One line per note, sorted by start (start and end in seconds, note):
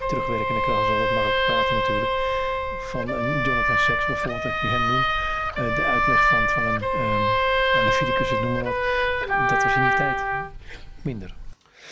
0.00 3.06 C5
3.06 4.28 D5
4.28 5.52 D#5
5.55 6.79 D5
6.81 8.64 C5
8.64 9.26 B4
9.28 10.52 G4